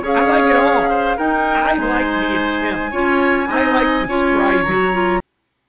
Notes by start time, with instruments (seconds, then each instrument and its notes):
0.00 bassoon C#4, clarinet G#4, oboe C#5
0.06 flute F5
0.89 oboe C5
1.16 clarinet D#4, bassoon D#4, oboe A#4, flute G5
1.76 bassoon G#3, oboe C5, flute G#5
2.91 bassoon C#4, clarinet F4, oboe C#5
3.47 bassoon C4, clarinet D#4, oboe D#5
4.07 bassoon C#4, clarinet F4, oboe C#5
4.62 bassoon F#3, clarinet F#4, flute A#5
4.92 clarinet F4